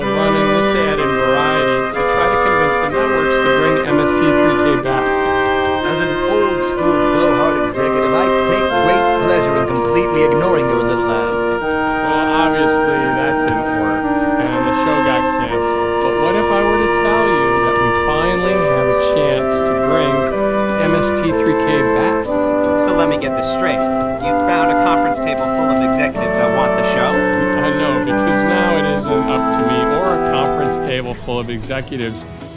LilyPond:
<<
  \new Staff \with { instrumentName = "flute" } { \time 4/4 \tempo 4 = 62 d''4 dis''4 f''4 dis''4 | d''4 g''4 c''4 d''4 | dis''4 f''8 dis''8 d''2 | g''2. a''4 |
ais''2. d''4 | e''4 d''4 c''4 d''4 | e''4 f''4 e''4 d''4 | c''4 b'4 a'4 g'4 | }
  \new Staff \with { instrumentName = "oboe" } { \time 4/4 b'4 c''4 d''4 c''4 | b'4 c''2 b'4 | c''2 ais'2~ | ais'2. c''4 |
d''1~ | d''8 c''8 b'4 a'4 g'4~ | g'2. a'4~ | a'4 g'4 e'2 | }
  \new Staff \with { instrumentName = "clarinet" } { \time 4/4 g'2 gis'4 g'4 | f'4 g'4 f'2 | g'4 f'2. | dis'1 |
f'2. g'4~ | g'4. f'8 e'4 d'4 | c'4 d'4 c'4 a4 | d'2 c'4 b4 | }
  \new Staff \with { instrumentName = "bassoon" } { \time 4/4 g4 c'4 b4 c'4 | d'4 dis'2 d'4 | c'4 a4 ais4 ais,4 | dis2 dis'8 d'8 c'4 |
ais2. b4 | c'4 g4 a4 b4 | c'4 b4 c'4 fis4~ | fis4 g4 a4 e4 | }
>>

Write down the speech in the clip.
of running this ad in Variety to try to convince the networks to bring MST3K back. As an old school blowhard executive, I take great pleasure in completely ignoring your little ad. Well, obviously that didn't work, and the show got canceled. But what if I were to tell you that we finally have a chance to bring MST3K back? So let me get this straight. You found a conference table full of executives that want the show? Uh, no, because now it isn't up to me or a conference table full of executives.